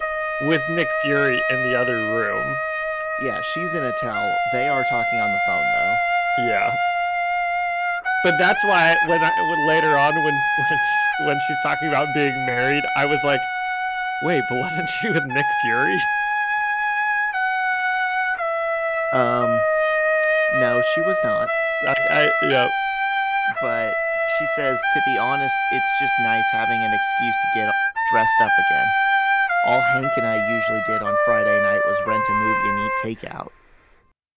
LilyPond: \new Staff \with { instrumentName = "trumpet" } { \time 4/4 \tempo 4 = 58 dis''1 | f''2.~ f''8. fis''16~ | fis''16 gis''8 a''4 gis''4 fis''4~ fis''16~ | fis''2~ fis''8. gis''4~ gis''16~ |
gis''8. fis''4 e''4 dis''4~ dis''16~ | dis''8. e''4 g''4 e''4~ e''16 | g''2. a''8 g''8~ | g''8 f''8 e''4 d''4 c''4 | }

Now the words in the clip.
with Nick Fury in the other room. Yeah, she's in a towel. They are talking on the phone though. Yeah. But that's why when I when later on when when when she's talking about being married, I was like, "Wait, but wasn't she with Nick Fury?" Um no, she was not. I, I yeah. But she says to be honest, it's just nice having an excuse to get dressed up again. All Hank and I usually did on Friday night was rent a movie and eat takeout.